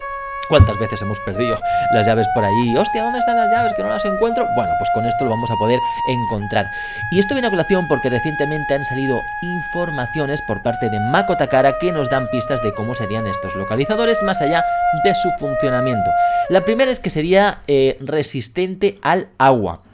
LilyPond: \new Staff \with { instrumentName = "flute" } { \time 4/4 \tempo 4 = 113 cis''2~ cis''8 dis''8 f''4 | fis''8 ais''8 gis''4 f''4 dis''4 | f''2 ais''2 | gis''1~ |
gis''1 | fis''4 f''8 dis''2~ dis''8 | cis''2 dis''4 f''4~ | f''4 dis''4 f''4 cis''4 | }